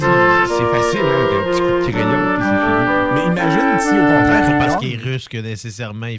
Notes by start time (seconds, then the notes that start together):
0.00 F3 F4 A4 C5
0.48 A#3 A#4 D5
0.92 E3 G4 C5
1.43 F3 F4
1.91 F#3 D4 A4 D5
2.39 G3 G4
2.60 A3
2.85 B3
3.35 C#4 E4 A4 G5
3.82 D4 F#5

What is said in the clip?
il- c'est facile, hein, d'un petit coup de crayon, puis c'est fini. hein. Mais imagine si, au Ouais, contraire, pas il parce qu'il est russe que nécessairement il